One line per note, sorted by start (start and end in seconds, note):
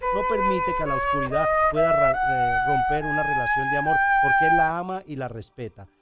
0.01 0.85 B4
0.85 1.28 C#5
1.30 1.73 D#5
1.75 2.13 E5
2.13 2.99 F#5
3.00 3.85 G#5
3.85 4.70 G5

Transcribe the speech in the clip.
No permite que la oscuridad pueda eh, romper una relación de amor porque él la ama y la respeta.